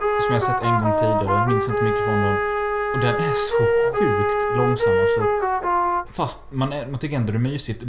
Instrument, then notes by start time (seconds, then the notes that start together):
trombone
0.00 G#4
0.40 F#4
0.62 F4
0.82 D#4
1.27 F4
1.47 G4
1.69 G#4
3.50 A#4
3.93 G#4
4.79 A#4
5.20 G#4
5.41 F#4
5.62 F4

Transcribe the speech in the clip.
Som jag sett en gång tidigare, minns inte mycket från den. Och den är så sjukt långsam alltså. Fast man, är, man tycker ändå det är mysigt.